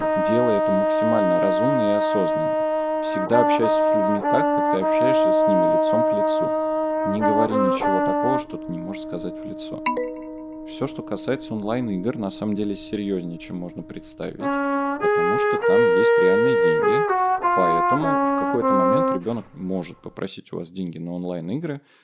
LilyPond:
\new Staff \with { instrumentName = "trombone" } { \time 4/4 \tempo 4 = 100 dis'1~ | dis'4. d'8 dis'4 d'4 | dis'1 | d'8 c'8 d'4 dis'2~ |
dis'1~ | dis'1 | cis'4 gis'4 ais'2 | gis'8 fis'8 f'4 cis'4 c'4 | }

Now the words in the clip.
Делай это максимально разумно и осознанно. Всегда общайся с людьми так, как ты общаешься с ними лицом к лицу. Не говори ничего такого, что ты не можешь сказать в лицо. Все, что касается онлайн-игр, на самом деле серьезнее, чем можно представить, потому что там есть реальные деньги, Поэтому в какой-то момент ребенок может попросить у вас деньги на онлайн-игры,